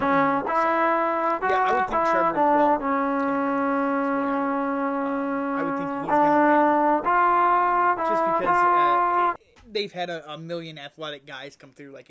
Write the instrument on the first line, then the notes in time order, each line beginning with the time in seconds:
trombone
0.00 C#4
0.47 E4
1.41 F#4
1.92 E4
2.35 D4
2.80 C#4
6.09 D4
7.05 F4
7.97 E4
8.45 F4